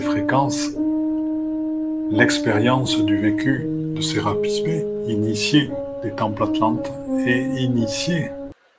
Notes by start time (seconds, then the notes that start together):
0.00 D4
0.75 D#4
2.12 D4
2.84 D#4
3.55 D#3
4.24 G#3
5.67 C#4
6.39 D#4
6.75 C#4
7.06 C4
7.78 C#4